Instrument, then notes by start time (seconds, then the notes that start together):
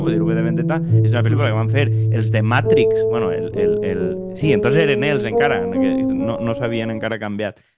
tuba
0.00 E3
0.88 A2
2.64 A3
3.54 G#3
3.97 F#3
4.41 G#3
5.31 A#3
5.74 C4
6.18 C#4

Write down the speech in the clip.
Vull dir, V de Vendetta és una pel·lícula Mm. que van fer els de Matrix, bueno, el, el, el... sí, entonces eren ells encara, que no, no s'havien encara canviat.